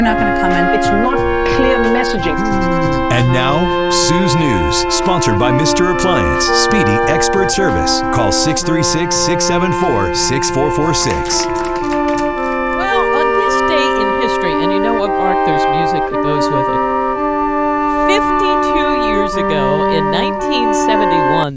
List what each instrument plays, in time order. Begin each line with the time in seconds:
0.00 bassoon C#4, clarinet F4, oboe G#4, flute F5
1.09 bassoon A#3, oboe C#5, flute G5
2.17 bassoon C4, clarinet E4, oboe C5
3.24 bassoon F3, clarinet F4, flute A5
4.31 bassoon F4
4.85 bassoon E4
5.38 bassoon D4, oboe D5
5.91 bassoon C4
6.45 bassoon A#3, flute G5
7.52 bassoon C4, clarinet E4, oboe C5
8.59 bassoon F3, clarinet F4, flute A5
10.74 bassoon F4
11.30 bassoon E4
11.81 bassoon D4, oboe D5
12.34 bassoon C4
12.87 bassoon A#3, clarinet G4, flute A#5
13.44 bassoon C4
14.48 bassoon D4
15.02 bassoon D#4, oboe C5, flute G5
16.10 bassoon D4, oboe D5, flute A#5
16.65 bassoon C4
17.15 bassoon D4, flute A5
18.24 clarinet F#4
19.31 bassoon G3, clarinet G4, flute A#5
20.35 clarinet F#4, flute A5
20.42 bassoon D4
20.94 oboe C5